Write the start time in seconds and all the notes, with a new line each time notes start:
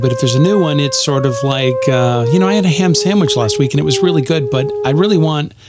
0.00 C5
1.05 C#5
1.59 C5
2.12 A#4
2.66 G#4
3.72 G4
4.24 G#4